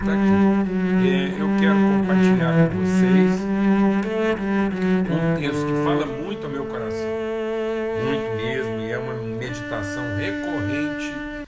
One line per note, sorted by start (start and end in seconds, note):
0.01 0.64 G3
0.64 1.32 F#3
1.37 2.03 G3
2.03 2.37 F#3
2.37 2.71 E3
2.72 3.37 F#3
3.37 4.03 G3
4.03 4.37 A3
4.37 4.71 G3
4.71 5.05 F#3
5.07 5.41 E3
5.41 6.06 D3
6.06 9.43 A3
9.47 11.45 D4